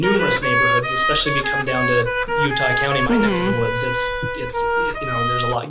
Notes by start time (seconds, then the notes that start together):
0.03 A#4
0.18 B4
0.41 C#5
0.82 D#5
1.24 C#5
1.43 G#4
1.66 C#5
2.05 B4
2.27 A#4
2.49 G#4
2.89 C#5
3.09 A#4
3.30 B4
4.53 A#4
4.94 D#5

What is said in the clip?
numerous neighborhoods, especially if you come down to Utah County, my neck of the woods. It's it's you know there's a lot